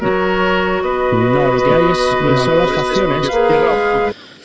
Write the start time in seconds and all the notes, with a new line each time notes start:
0.00 F#3 F#4 A#4 C#5
0.81 B3 B4 D#5
3.28 A#3 G#4 F5
3.70 G#3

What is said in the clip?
No. No, lo que hay es, No, son las facciones. es tierra o fuego.